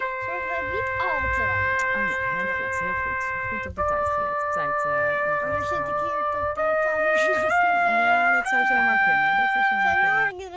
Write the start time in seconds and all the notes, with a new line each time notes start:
0.00 C5
3.77 D5
6.56 D#5
7.50 F5
8.44 G5